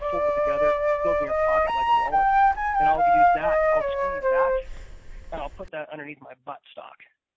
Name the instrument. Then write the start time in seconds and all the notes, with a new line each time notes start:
flute
0.00 D5
1.27 D#5
1.67 A#5
2.11 G5
2.56 G#5
2.74 G5
2.96 F5
3.39 D#5
3.80 C#5
4.22 C5